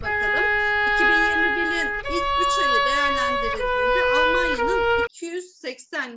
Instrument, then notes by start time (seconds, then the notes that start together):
oboe
0.04 G#4
2.03 C#5
3.58 B4
4.57 A#4